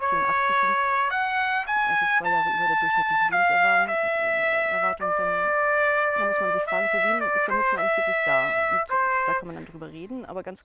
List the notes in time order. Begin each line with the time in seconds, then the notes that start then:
0.00 C#5
1.10 F#5
1.66 G#5
2.23 A5
3.31 F5
3.87 E5
5.00 D5
6.66 E5
7.20 D5
7.49 C5
7.77 E5
8.89 C5